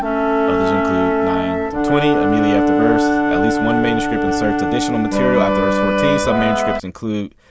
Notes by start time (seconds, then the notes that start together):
0.00 A3 C#4 A4 E5
1.71 D3 D4 F#5
5.09 G3 B4 D5
6.23 G#3 B3 E5